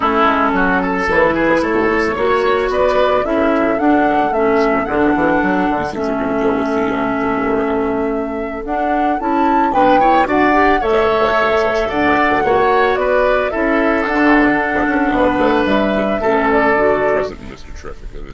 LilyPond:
<<
  \new Staff \with { instrumentName = "flute" } { \time 4/4 \tempo 4 = 111 a'2 b'4 cis''4~ | cis''4 d''4 e''4 fis''4 | e''4 fis''2 e''4~ | e''1 |
fis''4 a''4 g''4 fis''4 | e''2 fis''2 | d''4 e''4 fis''2~ | fis''4 e''4. d''4. | }
  \new Staff \with { instrumentName = "oboe" } { \time 4/4 e'4 fis'8 a'4 gis'8 a'4 | cis''4 b'4 a'2~ | a'1~ | a'1~ |
a'2 b'8 cis''8 d''4 | cis''2 d''4 cis''4 | b'4 a'2. | b'2 a'2 | }
  \new Staff \with { instrumentName = "clarinet" } { \time 4/4 cis'2 e'2 | fis'2 e'4 d'4 | cis'4 d'2 cis'4~ | cis'1 |
d'4 e'4 d'8 e'8 fis'8 g'8 | a'2. fis'4~ | fis'4 e'4 d'2~ | d'2 cis'4 fis'4 | }
  \new Staff \with { instrumentName = "bassoon" } { \time 4/4 a8 gis8 fis4 e4 a4 | ais4 b4 cis'4 d'4 | a4 d8 e8 fis8 d8 a4~ | a1 |
d'4 cis'4 b4 d'4 | a2 d'4 ais4 | b4 cis'4 d'4. cis'8 | b8 a8 g4 a4 d4 | }
>>